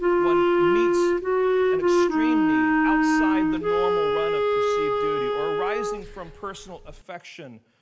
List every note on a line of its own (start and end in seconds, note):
0.00 1.20 F4
1.21 1.79 F#4
1.79 2.09 F4
2.09 3.59 D#4
3.60 6.00 G#4